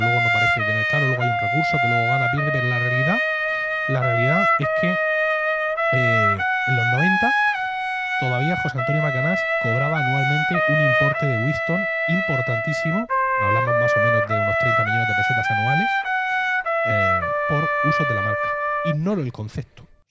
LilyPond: \new Staff \with { instrumentName = "trumpet" } { \time 4/4 \tempo 4 = 101 f''4 dis''4 f''2 | dis''2~ dis''8. e''4 dis''16~ | dis''4.~ dis''16 e''4 fis''4 gis''16~ | gis''8. fis''2 e''4~ e''16~ |
e''8. fis''4 dis''4 e''4~ e''16~ | e''2 c''4 d''4 | e''4 fis''4 g''4 fis''4 | e''4 d''2. | }